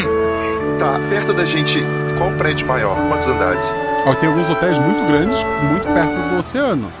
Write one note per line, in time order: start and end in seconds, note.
0.00 2.90 A3
0.00 0.58 A3
0.00 0.58 E4
0.00 0.58 C#5
0.58 2.91 D3
0.58 2.91 F#4
0.58 2.92 D5
2.90 3.48 D4
2.90 3.51 D4
2.90 6.41 A4
2.90 3.52 F#5
3.49 4.67 C#4
3.49 3.77 E4
3.49 4.36 A5
3.77 4.07 D4
4.09 4.65 E4
4.36 4.65 G5
4.65 5.24 D4
4.65 5.22 D4
4.65 5.25 F#5
5.22 5.84 A3
5.22 5.81 C#4
5.22 5.84 E5
5.85 6.13 D4
5.85 6.41 D4
5.85 6.41 F#5
6.13 6.41 C#4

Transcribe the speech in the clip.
Tá, perto da gente, qual prédio maior? Quantos andares? Ó, Tem alguns hotéis muito grandes, muito perto do oceano.